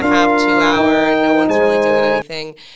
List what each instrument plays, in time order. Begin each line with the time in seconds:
0.00 tuba D4, trombone F4, horn A#4, trumpet F5
0.72 trombone D#4, tuba D#4, trumpet G5
1.48 tuba G#3, horn C5, trumpet G#5